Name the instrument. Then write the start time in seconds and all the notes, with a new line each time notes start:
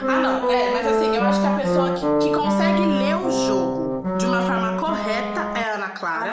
bassoon
0.00 C4
0.39 B3
0.81 A3
1.18 G3
1.63 F3
1.99 D3
2.43 G3
3.20 C3
4.03 F#3
4.86 G#3